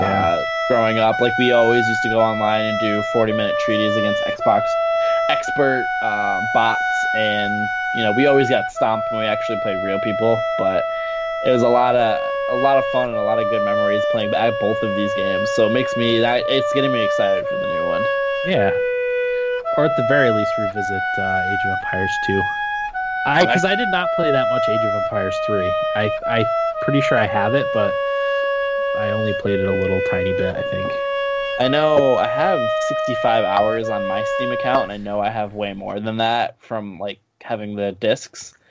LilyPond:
\new Staff \with { instrumentName = "clarinet" } { \time 4/4 \tempo 4 = 55 e''4 fis''4 e''4 d''4 | e''4 fis''2. | e''2. cis''4 | d''4 cis''2 d''4 |
cis''4 b'4 e''4 fis''4 | gis''4 fis''4 e''4 dis''4 | e''8 dis''8 cis''2 b'4 | cis''4 dis''2 cis''4 | }